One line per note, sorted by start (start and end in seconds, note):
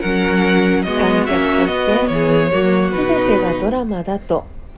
0.00 0.86 F#3
0.00 0.85 C#4
0.00 0.83 A#4
0.00 0.82 F#5
0.82 1.27 G#3
0.82 1.27 B3
0.82 2.08 F#4
0.82 1.23 D#5
1.26 1.68 A#3
1.26 1.68 C#4
1.26 1.66 E5
1.66 2.09 B3
1.66 2.51 B3
1.66 2.07 D#5
2.07 2.51 E3
2.07 2.89 C#5
2.13 2.52 G#4
2.52 2.92 F#3
2.52 2.93 A#3
2.52 3.76 F#4
2.91 3.74 B2
2.91 3.76 D#4
2.91 3.73 B4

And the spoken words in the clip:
観客として全てがドラマだと